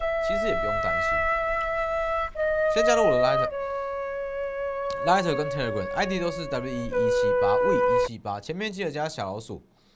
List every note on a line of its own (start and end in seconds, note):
0.00 2.30 E5
2.34 3.49 D#5
3.49 6.92 C#5
6.92 8.07 B4